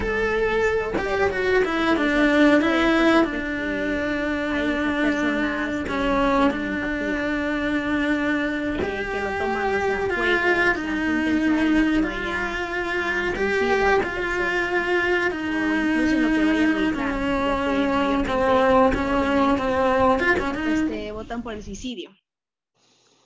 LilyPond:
\new Staff \with { instrumentName = "cello" } { \time 4/4 \tempo 4 = 92 a'4. g'8 fis'8 e'8 d'4 | e'4 d'2.~ | d'4 cis'4 d'2~ | d'4. g'2 f'8~ |
f'8 dis'2 f'4.~ | f'8 g'4 f'2 dis'8~ | dis'2 cis'2 | c'4 cis'4 c'4 f'16 cis'16 dis'8 | }